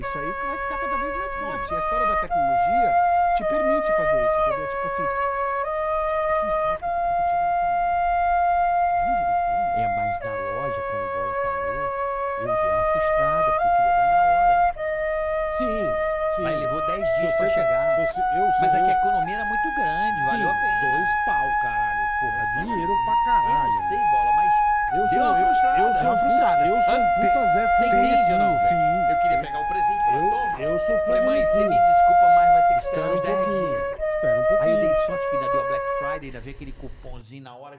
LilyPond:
\new Staff \with { instrumentName = "flute" } { \time 4/4 \tempo 4 = 53 cis''4. dis''8 f''4 dis''4 | cis''4 dis''4 f''2~ | f''4 cis''2 dis''4 | f''4 dis''2 e''4 |
fis''4 gis''2. | ais''4 gis''4 fis''4 f''4~ | f''2 gis''4 dis''4 | f''4 cis''4 dis''4 cis''4 | }